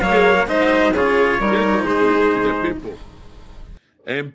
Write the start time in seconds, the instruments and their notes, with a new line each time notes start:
0.00 bassoon F#3, cello A#3, violin C#5, trumpet F5
0.46 bassoon G#3, cello D#4, violin C5, trumpet D#5
0.92 bassoon C#3, cello F4, violin G#4, trumpet C#5
1.39 bassoon G3, cello D#4, violin A#4
1.82 bassoon G#3, violin G#4, trumpet C5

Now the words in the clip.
gave alms generously to the people and